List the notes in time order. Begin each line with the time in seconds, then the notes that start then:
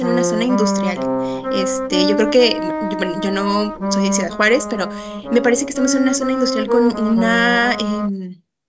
0.01 F3
0.47 G3
0.94 C3
1.42 C4
1.90 D4
2.36 D#4
3.79 G3
4.27 G#3
5.22 C#3
5.73 C#4
6.19 C4
6.67 A#3
6.92 G#3
7.15 F#3
7.61 G#3